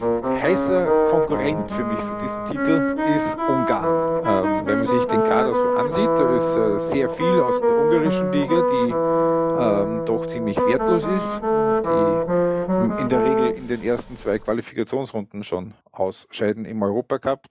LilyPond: \new Staff \with { instrumentName = "bassoon" } { \time 4/4 \tempo 4 = 142 ais,8 c8 cis4 dis4 gis,4 | gis2 cis'4 dis'4 | e'4 e4 e'8 dis'8 cis'8 b8 | a4 b4 e2~ |
e4 b4 ais4 fis4 | b4 e2.~ | e4 b8 a8 gis4 a4 | e4 f4 fis8 gis8 a4 | }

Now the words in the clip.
Heißer Konkurrent für mich für diesen Titel ist Ungarn. Ähm, wenn man sich den Kader so ansieht, da ist äh, sehr viel aus der ungarischen Liga, die ähm, doch ziemlich wertlos ist, äh, die in der Regel in den ersten zwei Qualifikationsrunden schon ausscheiden im Europacup.